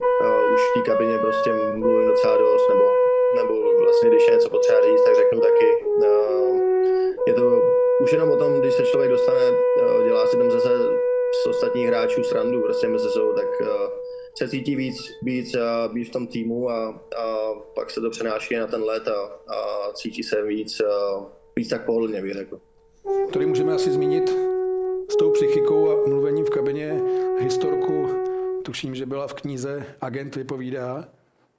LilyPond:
\new Staff \with { instrumentName = "horn" } { \time 4/4 \tempo 4 = 67 b'4 cis''4 b'2 | ais'4 b'4 ais'8 gis'8 fis'4 | b'1~ | b'1 |
a'1~ | a'1~ | a'4.~ a'16 g'16 fis'2 | gis'2 fis'2 | }